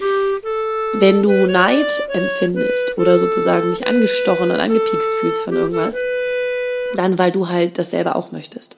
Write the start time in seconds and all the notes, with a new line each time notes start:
0.00 G4
0.42 A4
1.27 B4
1.48 C#5
1.68 D5
2.08 C#5
2.54 B4
2.96 A4
3.81 B4
4.66 A4
5.49 G4
5.70 A4
5.92 B4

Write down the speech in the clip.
Wenn du Neid empfindest oder sozusagen dich angestochen und angepiekst fühlst von irgendwas, dann weil du halt das selber auch möchtest.